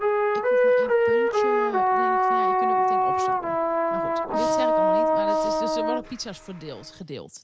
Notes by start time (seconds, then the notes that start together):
0.00 G#4
0.43 B4
0.88 A#4
1.32 G#4
1.73 F#4
3.42 E4
4.32 D#4